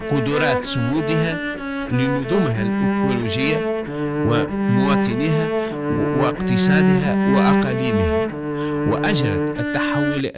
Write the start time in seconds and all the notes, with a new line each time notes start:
0.00 A3
0.31 B3
0.64 C#4
0.96 A3
1.28 D4
1.58 C#4
1.90 B3
2.23 A3
2.56 G3
3.21 A3
3.86 D3
4.48 G3
5.09 A3
5.70 D3
6.38 F#3
7.03 G3
7.66 A3
8.30 D3
9.55 D4